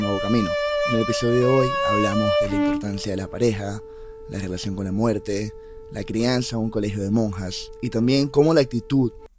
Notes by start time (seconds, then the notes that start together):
0.00 D5
1.41 C#5
2.12 D5
2.48 D4
2.84 A4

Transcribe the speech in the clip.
nuevo camino. En el episodio de hoy hablamos de la importancia de la pareja, la relación con la muerte, la crianza en un colegio de monjas y también cómo la actitud